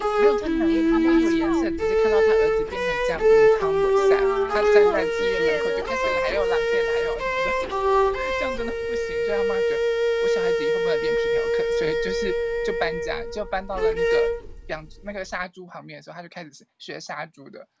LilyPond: \new Staff \with { instrumentName = "viola" } { \time 4/4 \tempo 4 = 133 gis'4 e'2. | a'2 b'4 a'4 | g'2 gis'4 ais'4~ | ais'4 c''4 ais'2 |
c''4 g'4 c''4 ais'4~ | ais'1~ | ais'1~ | ais'2~ ais'8 a'8 ais'4 | }